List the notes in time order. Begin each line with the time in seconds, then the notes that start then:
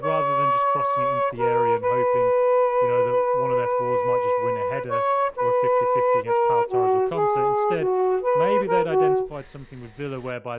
0.00 C#5
1.37 A#4
1.80 B4
4.87 C#5
5.36 B4
6.24 A#4
6.66 F#4
7.11 G#4
7.77 F#4
8.21 B4
8.66 A#4
8.86 F#4